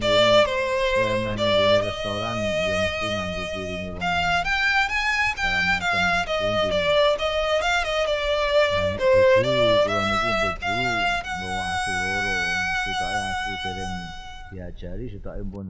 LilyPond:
\new Staff \with { instrumentName = "violin" } { \time 4/4 \tempo 4 = 132 d''4 c''2 d''4 | dis''1~ | dis''8. f''4 g''4 gis''4 g''16~ | g''8. f''4 dis''4 d''4 dis''16~ |
dis''8. f''8 dis''8 d''2 c''16~ | c''8. d''4 e''4. f''8.~ | f''8. fis''2.~ fis''16~ | fis''1 | }